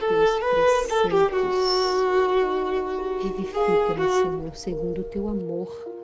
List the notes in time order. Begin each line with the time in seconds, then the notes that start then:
0.00 A4
0.41 B4
0.89 A4
1.10 G4
1.32 F#4
3.52 G#4
3.97 F#4